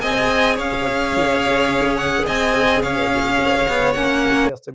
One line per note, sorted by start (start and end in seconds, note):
0.00 0.58 C4
0.00 3.93 G#4
0.00 0.55 D#5
0.00 0.56 G#5
0.55 2.26 C#4
0.55 2.23 C#5
0.55 1.96 F5
1.96 2.24 F#5
2.26 2.83 C4
2.26 2.82 D#5
2.26 2.82 G#5
2.82 3.67 C#4
2.82 4.49 C#5
2.82 3.93 F5
3.68 3.95 B3
3.93 4.49 A#3
3.93 4.49 C#4
3.93 4.49 F#5